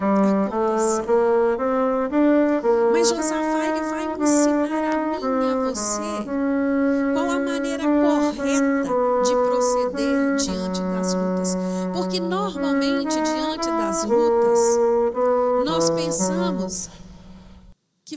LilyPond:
\new Staff \with { instrumentName = "bassoon" } { \time 4/4 \tempo 4 = 115 g4 a4 ais4 c'4 | d'4 ais4 dis'2 | d'4 dis'4 c'4 gis4 | cis'2. d'4 |
cis'4 b2 cis'4 | fis1 | cis'4 dis'4 e'4 ais4~ | ais4 b4 e4 fis4 | }